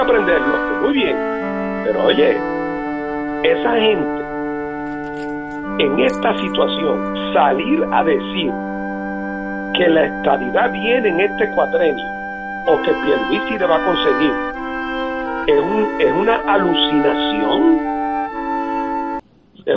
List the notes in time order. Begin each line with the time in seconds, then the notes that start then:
0.00 B3 D4 F#4 D5
0.93 A3 C#4 A4 E5
1.40 G3
1.88 F#3 D4 F#5
2.33 E3
2.82 D3
5.62 G3 B4 D5
8.46 G5
12.64 C4 E4 C5
13.59 B3 D4 D5
14.52 C4 E4 C5
15.25 A#4
15.46 C#4 A4 A5
16.41 D4 F#5
17.82 G5
18.27 C#4 E4 A5